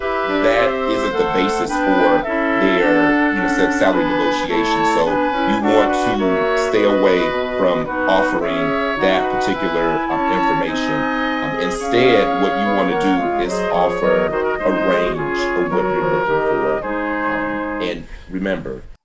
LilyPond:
<<
  \new Staff \with { instrumentName = "flute" } { \time 4/4 \tempo 4 = 107 e''2 fis''4 g''4 | e''4 fis''2 gis''4 | a''4 gis''4 fis''4 e''4 | dis''2 b'4 e''4 |
fis''4 gis''4 a''4 gis''4~ | gis''4 f''2 fis''8 f''8 | dis''8 cis''8 dis''2 cis''4~ | cis''4 dis''4 c''2 | }
  \new Staff \with { instrumentName = "oboe" } { \time 4/4 b'4 c''2 b'4 | a'2. b'4 | cis''4 b'4 a'8 b'8 cis''4 | b'2 fis'4 cis''4~ |
cis''8 b'4. cis''4 dis''4~ | dis''4 cis''2. | c''8 cis''4 c''16 ais'16 c''4 gis'4 | ais'2 gis'2 | }
  \new Staff \with { instrumentName = "clarinet" } { \time 4/4 g'2 a'4 d'4 | e'4 d'2. | e'4 d'8 e'8 fis'2~ | fis'2 dis'4 gis'4 |
fis'4 e'2 dis'4~ | dis'8 gis'2~ gis'8 ais'8 f'8 | gis'4 ais'8 fis'8 dis'8 gis'16 fis'16 f'4 | fis'4 g'4 dis'2 | }
  \new Staff \with { instrumentName = "bassoon" } { \time 4/4 e'8 d'8 c'4 a4 b4 | cis'4 d'4 cis'4 b4 | a4 b8 cis'8 d'4 ais4 | b4 b,4 b4 cis'4 |
dis'4 e'4 cis'4 c'4~ | c'4 cis'4. b8 ais8 gis8 | fis8 f8 fis8 dis8 gis4 cis4 | fis8 f8 dis4 gis2 | }
>>